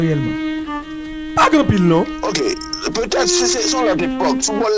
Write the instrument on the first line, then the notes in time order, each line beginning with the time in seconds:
viola
0.00 D#4
0.66 D4
0.82 D#4
3.12 F4
3.58 D#4
3.97 C4
4.46 C#4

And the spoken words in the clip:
reyelman. Pas grand pile, non? Ok. Peut-être c'est son l'autre époque. Le football